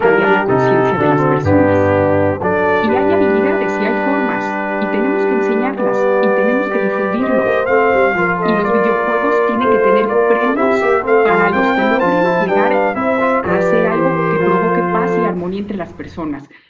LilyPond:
<<
  \new Staff \with { instrumentName = "trumpet" } { \time 4/4 \tempo 4 = 125 ais'4 a'2 g'4~ | g'4 d''4 b'2~ | b'1 | d''2. dis''4 |
f''4. dis''8 d''2 | c''4 d''4 e''4 f''4 | g''4 a''4 g''8 f''8 e''4 | d''4 c''2. | }
  \new Staff \with { instrumentName = "horn" } { \time 4/4 a'8 g'4. fis'4 d'4~ | d'4 a'4 g'2~ | g'1~ | g'2 b'4 c''4~ |
c''4 ais'8 a'8 ais'2 | c''4 ais'8. a'16 g'4 a'4 | ais'8 c''4. b'4 c''4 | b'4 c''8 ais'4. a'4 | }
  \new Staff \with { instrumentName = "trombone" } { \time 4/4 ais8 d'8 dis'4 d'8 c'8 b4~ | b4 d'2.~ | d'1 | b2 g'2 |
c'4 f'2.~ | f'2 e'8 g'8 c'8 f'8~ | f'8 e'8 f'8 e'8 d'4 e'8 f'8 | g'2 f'2 | }
  \new Staff \with { instrumentName = "tuba" } { \time 4/4 g4 c4 d4 g,4~ | g,4 fis4 g2~ | g1~ | g2. c'8 ais8 |
a8 g8 f4 ais2 | a4 ais4 c'8 ais8 a8 f8 | c'4 f4 g4 c'4 | f4 e4 f2 | }
>>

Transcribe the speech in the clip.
cambiar la conciencia de las personas. Y hay habilidades y hay formas, y tenemos que enseñarlas y tenemos que difundirlo y los videojuegos tienen que tener premios para los que logren llegar a hacer algo que provoque paz y armonía entre las personas.